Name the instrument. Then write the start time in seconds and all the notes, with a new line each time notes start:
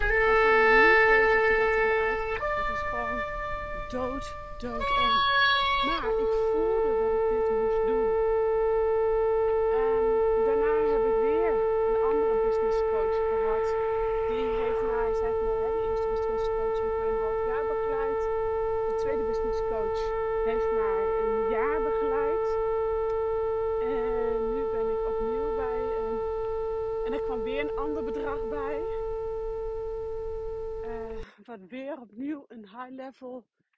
oboe
0.00 A4
2.39 D5
4.79 C#5
6.02 A4